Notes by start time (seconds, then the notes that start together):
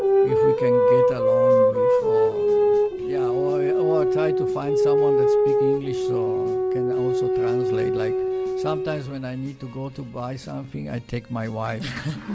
0.00 G4
0.28 A4
0.56 B4
1.16 C5
1.73 B4
2.02 A4
2.31 G#4
2.91 F#4
4.63 G#4
5.83 F#4